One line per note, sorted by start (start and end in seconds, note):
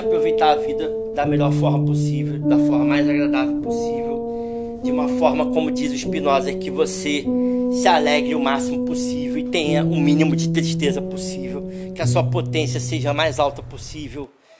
0.00 1.20 A3
1.24 2.42 D3
2.42 3.62 D4
3.65 4.82 A#3
4.82 6.02 B3
6.04 7.24 F#3
7.24 9.64 B3
9.64 10.83 E3
10.83 12.02 F#3
12.02 13.22 B2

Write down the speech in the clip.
aproveitar a vida da melhor forma possível, da forma mais agradável possível, de uma forma, como diz o Spinoza, que você se alegre o máximo possível e tenha o mínimo de tristeza possível, que a sua potência seja a mais alta possível,